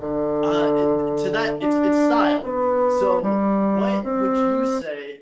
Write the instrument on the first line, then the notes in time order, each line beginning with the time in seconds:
bassoon
0.00 D3
1.60 D4
2.43 B3
3.22 G3
4.03 C4